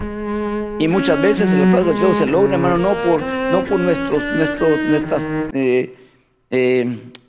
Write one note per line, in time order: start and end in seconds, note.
0.00 0.90 G#3
0.92 1.36 C#4
1.36 1.81 F#3
1.81 2.27 G#3
2.29 2.75 C#3
2.75 3.19 A#3
3.19 3.65 C4
3.68 4.14 C#4
4.15 4.57 D4
4.57 5.03 D#4
5.04 5.50 D#3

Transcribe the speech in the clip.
Y muchas veces el aplauso del cielo se logra, hermano, no por, no por nuestros, nuestros, nuestras, eh,